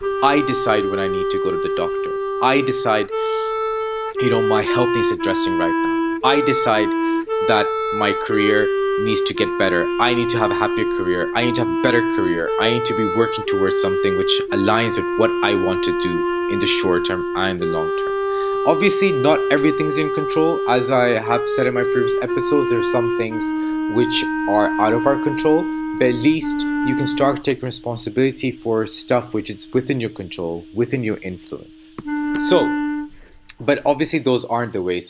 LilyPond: \new Staff \with { instrumentName = "clarinet" } { \time 4/4 \tempo 4 = 58 g'2. a'4 | g'8 f'8 e'4 a'8 e'8 a'4 | g'4 f'2 e'4 | a'4 g'4 f'2~ |
f'4 g'2.~ | g'8 gis'8 g'8 f'4 dis'4.~ | dis'4. d'4 dis'4.~ | dis'2. d'4 | }